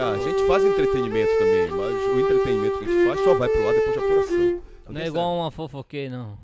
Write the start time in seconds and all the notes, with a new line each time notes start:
0.00 G4
1.11 A4
1.69 G4
2.86 F4
3.12 G4
3.43 A4
3.98 G4
4.29 F4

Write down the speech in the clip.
Ah, a gente faz entretenimento também, mas o entretenimento que a gente faz só vai pro ar depois de apuração. Não, não é igual uma fofoqueira, não.